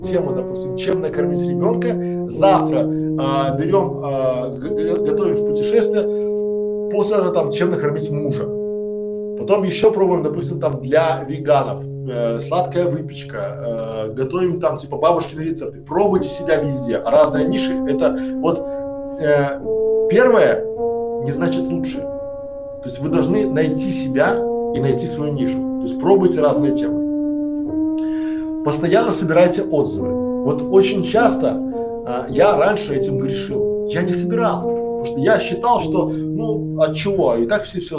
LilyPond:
\new Staff \with { instrumentName = "tuba" } { \time 4/4 \tempo 4 = 52 fis4 f4 dis4 cis4 | gis1~ | gis4 cis2.~ | cis2 cis'4 c'4 |
cis'4 a4 ais8 c'8 cis'4 | c'4 ais4 c'4 d'4 | dis'2 b4 c'8 ais8 | gis8 g8 gis8 f8 ais4 dis4 | }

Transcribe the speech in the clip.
тему, допустим, чем накормить ребенка, завтра а, берем, а, готовим в путешествие, после там чем накормить мужа. Потом еще пробуем, допустим, там для веганов, э, сладкая выпечка, э, готовим там типа бабушкины рецепты. Пробуйте себя везде. Разные ниши это вот э, первое не значит лучше. То есть вы должны найти себя и найти свою нишу. То есть пробуйте разные темы. Постоянно собирайте отзывы. Вот очень часто а, я раньше этим грешил. Я не собирал, потому что я считал, что ну от чего, и так все все